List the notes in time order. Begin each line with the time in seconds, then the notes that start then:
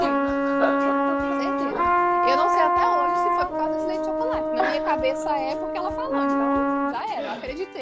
0.01 C#4
1.77 F4
3.49 D#4
6.09 C#4